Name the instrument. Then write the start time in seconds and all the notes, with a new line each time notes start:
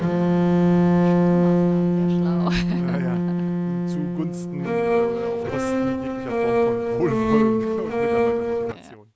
double bass
0.00 F3
4.65 A#3
5.47 C4
6.28 A#3
7.08 A3
7.89 A#3